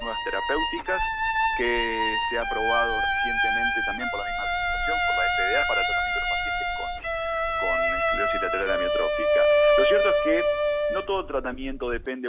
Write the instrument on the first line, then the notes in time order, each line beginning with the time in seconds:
violin
0.00 A#5
0.85 A5
1.63 A#5
2.41 G5
3.99 F5
7.03 E5
8.66 D5